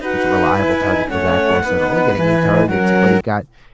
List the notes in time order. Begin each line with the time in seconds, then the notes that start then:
0.00 D#4 F#4 B4 F#5
0.55 E4 G#5
0.79 D#4
1.06 A3 C#4 C#5 F#5
1.61 B3 D#4 B4
2.17 E3 E4 G#5
2.42 D#4
2.67 F#3 C#4 A#4 F#5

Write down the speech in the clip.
He's a reliable target for Zach Wilson. Only getting eight targets, but he got